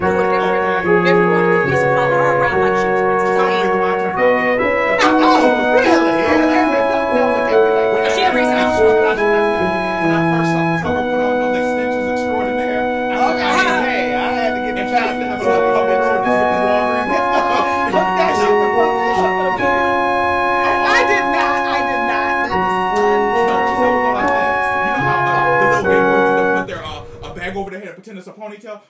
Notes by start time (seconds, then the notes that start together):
0.00 F#3 F#4 A#4 C#5
0.83 F3 G#4
1.25 A#4
1.64 C#3 F#4
1.70 B4
2.09 F4
2.51 F#3 F#4 A#4
4.16 B3 B4 D#5
4.57 C#4 E4 E5
5.00 D#4 F#4 F#5
5.40 B3 D#4
5.83 E4 G#5
6.26 D#4
6.65 C#4 C#5
7.11 B3
7.49 A3 F#5
8.31 B3 D#4 B4
8.76 A3
9.15 G#3 E4 G#5
9.59 F#3
9.99 E3
10.82 B3 D#4 F#5
15.40 A#3 F#4 C#5
16.23 B3 D#5 G#5
17.07 C#4 F4 C#5
17.91 F#3 F#4 A#5
18.35 G#3
18.73 A#3
19.14 F#3
19.58 C#4 F4 G#5
22.49 F#3 F#4 A#5
22.91 G#3
23.32 A#3
23.77 B3
24.17 C#4 G#5
24.99 C#3 F4
25.43 B4
25.82 F#3 C#4 A#4 F#5